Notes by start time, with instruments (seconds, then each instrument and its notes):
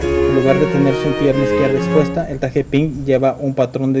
0.00 cello C#3, viola F4, violin G#4 C#5
0.44 cello F#3, viola F#4, violin A#4
0.66 cello F3
0.87 cello D#3, violin D#5
1.31 cello G#3, viola D#4, violin G#4 C5
1.74 cello F3, viola C#4, violin C#5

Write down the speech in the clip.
En lugar de tener su pierna izquierda expuesta, el traje Pink lleva un patrón de